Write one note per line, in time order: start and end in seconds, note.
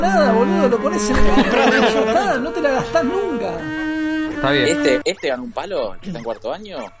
0.00 0.71 G3
0.72 1.44 G#3
1.45 2.16 A3
2.17 3.59 A#3
3.59 4.30 D#4
4.34 5.02 D4